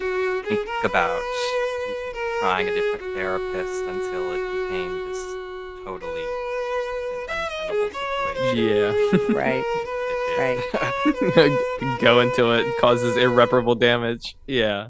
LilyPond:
\new Staff \with { instrumentName = "violin" } { \time 4/4 \tempo 4 = 140 fis'4 gis'8 ais'8 b'2~ | b'4 ais'4 gis'4 fis'4~ | fis'1~ | fis'2 b'2~ |
b'4 e''8 dis''8 gis'8 cis''4 c''8 | gis'2 ais'4 b'4~ | b'4 cis''4 b'4. ais'8 | b'4 ais'4 b'2 | }